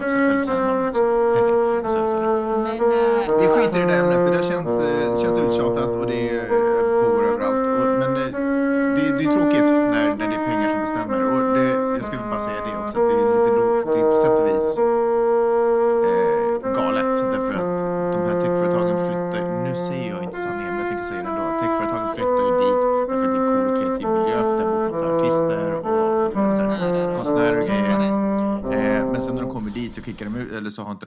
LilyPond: \new Staff \with { instrumentName = "bassoon" } { \time 4/4 \tempo 4 = 65 cis'8 c'8 ais4 a4 ais8 dis8 | f4 ais,2 ais4 | c'4 cis'4 d'4 dis'4 | c'4 gis4 ais4 dis4 |
ais2 c'4 f4~ | f2 f'4 e'4 | b4 c'4 a4 e4 | a8 g8 f8 d8 g4 c4 | }